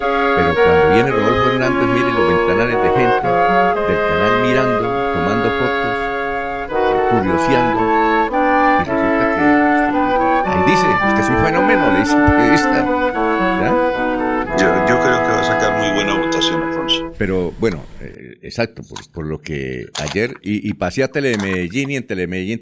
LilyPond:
<<
  \new Staff \with { instrumentName = "flute" } { \time 4/4 \tempo 4 = 112 f''4 fis''4 gis''2~ | gis''4 fis''4 f''4 dis''4~ | dis''4 f''2.~ | f''8 fis''4 gis''4 a''4 g''8~ |
g''8 e''4 fis''4 g''4 a''8~ | a''8 g''2 fis''4.~ | fis''2. e''4~ | e''2 b'2 | }
  \new Staff \with { instrumentName = "oboe" } { \time 4/4 cis''2 dis''4 cis''4~ | cis''4. c''8 cis''4 c''4~ | c''4 cis''2.~ | cis''8 b'8 a'8 b'4 cis''4 d''8~ |
d''8 a'2 b'8 cis''8 d''8~ | d''4. b'4 a'4. | b'8 cis''4 b'4 a'8 gis'4~ | gis'1 | }
  \new Staff \with { instrumentName = "clarinet" } { \time 4/4 gis'4 ais'4 gis'4 f'4~ | f'4 fis'4 gis'2~ | gis'1~ | gis'8 fis'4 e'2 d'8~ |
d'8 e'4 d'4. e'8 fis'8~ | fis'8 e'4 d'2~ d'8~ | d'8 e'4. dis'4 b4~ | b2 e'2 | }
  \new Staff \with { instrumentName = "bassoon" } { \time 4/4 cis'4 ais4 c'4 cis'4 | ais4 dis4 f8 fis8 gis4~ | gis4 cis2.~ | cis8 dis4 e4 a4 b8~ |
b8 cis'4 d'4 b4 fis8~ | fis8 g8 a8 b8 cis'8 d'4 c'8 | b8 a8 fis8 b8 b,4 e4~ | e1 | }
>>